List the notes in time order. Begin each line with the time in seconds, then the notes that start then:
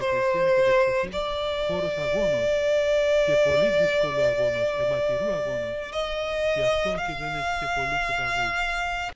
0.00 C5
1.12 D5
5.92 D#5
6.97 F5